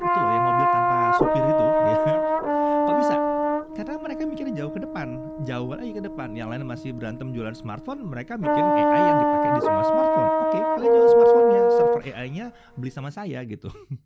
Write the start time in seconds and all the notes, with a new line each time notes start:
0.00 F4
1.22 D#4
2.42 D4
3.62 D#4
8.43 D4
9.64 D#4
10.80 A#3